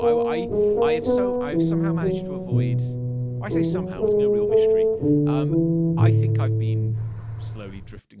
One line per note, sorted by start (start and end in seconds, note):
0.00 0.50 A#3
0.51 0.76 G#3
0.76 1.01 A#3
1.05 1.51 B3
1.51 2.01 E3
2.01 2.50 F#3
2.50 3.50 B2
3.51 3.71 E3
3.71 3.96 F#3
4.00 4.49 G#3
4.49 4.99 A3
5.01 5.49 D3
5.49 5.98 E3
5.98 6.97 A2